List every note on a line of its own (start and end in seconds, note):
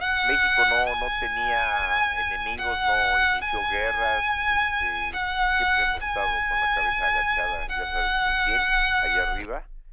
0.00 0.86 F#5
0.86 2.57 G#5
2.58 3.41 F#5
3.41 5.12 G#5
5.13 5.99 F#5
6.00 7.69 G#5
7.69 9.40 F#5